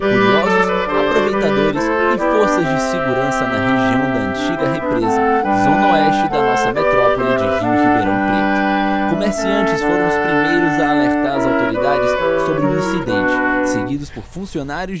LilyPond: <<
  \new Staff \with { instrumentName = "flute" } { \time 4/4 \tempo 4 = 138 d''1 | c''4 d''4 e''2~ | e''2.~ e''8 fis''8~ | fis''8 g''2 fis''4 d''8~ |
d''8 e''4 fis''4 g''4.~ | g''4 e''4. fis''4.~ | fis''2 e''4 d''4 | cis''2 b'2 | }
  \new Staff \with { instrumentName = "oboe" } { \time 4/4 b'4 a'8 b'8 c''4 b'4 | a'4 g'2.~ | g'2.~ g'8 a'8~ | a'8 b'2 c''4 d''8~ |
d''8 c''8 b'8 a'4 b'4.~ | b'4. a'2~ a'8~ | a'2 ais'4 b'4~ | b'4 ais'4 fis'2 | }
  \new Staff \with { instrumentName = "clarinet" } { \time 4/4 g'4 a'4 g'8 fis'8 g'4 | e'8 f'8 e'8 d'8 c'2~ | c'2 d'8 e'8 d'8 c'8~ | c'8 d'2 a'4 g'8~ |
g'4. d'2~ d'8~ | d'4. cis'4 d'4.~ | d'2 e'4 fis'4 | g'4 fis'8 e'8 d'2 | }
  \new Staff \with { instrumentName = "bassoon" } { \time 4/4 g4 fis4 d4 g4 | a4 b4 c'2 | c2~ c8 c'8 b8 a8~ | a8 g2 a4 b8~ |
b8 c'4 d'4 g4.~ | g4. a4 d4.~ | d4 d'4 cis'4 b4 | e4 fis4 b,2 | }
>>